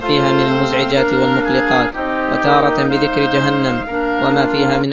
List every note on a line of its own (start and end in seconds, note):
0.00 0.94 A3
0.00 0.47 F4
0.00 0.95 C5
0.00 1.94 F5
0.47 0.96 C4
0.94 1.91 A#3
0.94 1.92 D4
0.94 1.44 A#4
1.44 1.92 G#4
1.92 2.42 C4
1.92 3.86 D#4
1.92 2.89 G4
1.92 2.88 D#5
2.42 2.90 A#3
2.88 3.88 G#3
2.88 3.85 C5
2.88 4.82 F5
3.86 4.83 A#3
3.86 4.83 D4
3.86 4.35 A#4
4.36 4.83 F4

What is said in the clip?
فيها من المزعجات والمقلقات وتارة بذكر جهنم وما فيها من